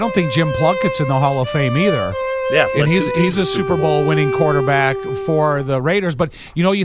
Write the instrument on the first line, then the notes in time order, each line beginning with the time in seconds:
violin
0.00 C5
1.43 D5
2.11 C5
2.85 B4
3.33 G4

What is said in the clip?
don't think Jim Plunkett's in the Hall of Fame either. Yeah, and he's he's a Super Bowl, Bowl winning quarterback for the Raiders. But you know, you